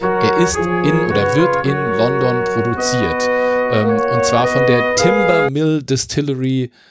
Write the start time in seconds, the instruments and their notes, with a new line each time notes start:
0.00 tuba F#3, trombone F#4, horn A#4, trumpet C#5
0.53 tuba F3, horn G#4, trombone G#4
0.83 horn A#4
1.09 tuba C#3, trombone F#4, horn B4
1.37 trombone F4
1.64 tuba F#3, trombone F#4, horn A#4
2.74 tuba B3, horn B4, trumpet D#5
3.82 tuba A#3, horn C#5
3.88 trumpet C#5
4.39 tuba B3, horn B4, trumpet D#5
4.97 tuba A#3, trombone G#4, trumpet F5
5.23 tuba G#3